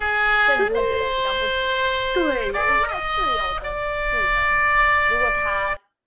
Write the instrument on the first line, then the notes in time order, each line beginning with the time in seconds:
oboe
0.00 G#4
0.74 C5
2.53 D5
2.87 D#5
3.63 D5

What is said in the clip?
所以你会觉得比较不值得。对，但是那室友的事呢？你如果他